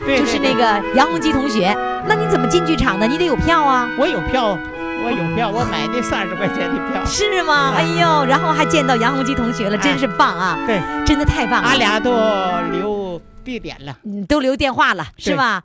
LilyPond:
<<
  \new Staff \with { instrumentName = "oboe" } { \time 4/4 \tempo 4 = 149 cis''2 b'4 cis''4 | dis''4 e''2 gis''4 | fis''2.~ fis''8. gis''16~ | gis''4.~ gis''16 e''2 fis''16~ |
fis''8. e''4 dis''4 e''4~ e''16~ | e''1~ | e''2 a''8 g''8 fis''4 | g''4 fis''4 e''2 | }
  \new Staff \with { instrumentName = "trumpet" } { \time 4/4 gis'4 a'4 b'4 a'8 gis'8 | fis'4 gis'2 b'4~ | b'1~ | b'4.~ b'16 cis''2~ cis''16~ |
cis''4.~ cis''16 b'2~ b'16~ | b'1~ | b'2 a'2 | b'4 fis'4 b'4 a'8 g'8 | }
  \new Staff \with { instrumentName = "clarinet" } { \time 4/4 e'1 | b2. e'4 | dis'2.~ dis'8. e'16~ | e'2.~ e'8. cis'16~ |
cis'4.~ cis'16 fis'4 gis'4~ gis'16~ | gis'1~ | gis'2 e'4 d'4~ | d'2. cis'4 | }
  \new Staff \with { instrumentName = "double bass" } { \time 4/4 cis'8 b8 a4 gis4 a4 | b4 e2. | b2.~ b8. e'16~ | e'8. e4 a2 ais16~ |
ais4.~ ais16 b4 e4~ e16~ | e1~ | e2 cis'4 d'4 | b4 a4 g4 a4 | }
>>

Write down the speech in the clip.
对对就是那个杨洪基同学。那你怎么进剧场的？你得有票啊，我有票，我有票，我买的三十块钱的票。是吗？嗯哎呦，然后还见到杨洪基同学了，哎真是棒啊！对，真的太棒了。俺俩都留地点了，你都留电话了，是吧？